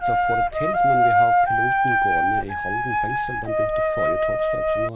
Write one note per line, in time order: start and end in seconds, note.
0.00 0.49 F5
0.51 0.73 D#5
0.73 1.45 F5
1.45 2.43 G5
2.48 3.44 G#5
3.44 4.89 D#5